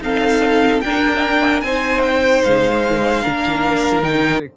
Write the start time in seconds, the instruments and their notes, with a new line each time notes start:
0.00 viola C4, cello D#4, violin A4 F5
0.80 cello D4, viola D4, violin A#4 G5
1.60 cello C4, viola D#4, violin C5 G#5
2.02 violin G5
2.43 cello G#3, violin F5
3.21 cello A#3, viola D4, violin A#4
4.02 cello D#3, viola D#4, violin G5